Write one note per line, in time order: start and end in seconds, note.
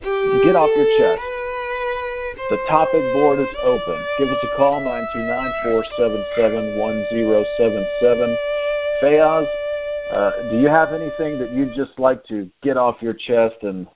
0.03 0.60 G4
0.60 1.17 A4
1.17 2.34 B4
2.37 3.53 C5
3.53 4.71 D5
4.72 5.89 E5
5.90 11.78 D5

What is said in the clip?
get off your chest, the topic board is open. Give us a call nine two nine four seven seven one zero seven seven. Fayaz, uh, do you have anything that you'd just like to get off your chest and